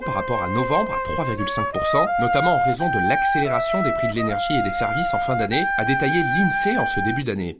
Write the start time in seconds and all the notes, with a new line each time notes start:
0.00 C5
1.37 C#5
1.72 D#5
2.06 F5
2.78 G5
3.44 E5
4.16 D#5
4.28 F5
5.50 G5